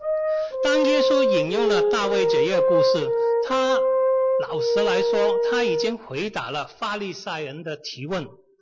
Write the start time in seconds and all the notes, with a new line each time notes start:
0.00 D#5
0.50 C5
1.48 G#4
2.00 A#4
2.50 C5
2.98 A#4
3.47 C5
4.47 A#4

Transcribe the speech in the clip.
当耶稣引用了大卫这一个故事，他老实来说，他已经回答了法利赛人的提问。